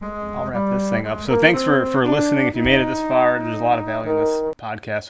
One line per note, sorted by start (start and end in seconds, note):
0.01 0.51 G#3
0.52 1.03 G3
1.03 1.28 G#3
1.28 1.52 A#3
1.52 2.02 C4
2.03 2.53 D4
2.53 4.04 D#4
4.04 4.53 D#3